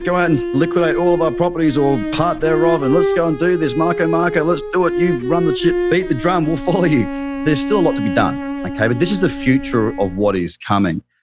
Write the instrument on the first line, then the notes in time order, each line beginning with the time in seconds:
viola
0.00 F4
1.60 D#4
2.42 F4
2.80 G4
3.21 G#4
4.80 F4
5.21 F#4
5.58 F4
6.01 D#4
6.41 C#4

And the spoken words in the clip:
go out and liquidate all of our properties or part thereof, and let's go and do this, Marco, Marco, let's do it. You run the shit, beat the drum, we'll follow you. There's still a lot to be done. Okay, but this is the future of what is coming.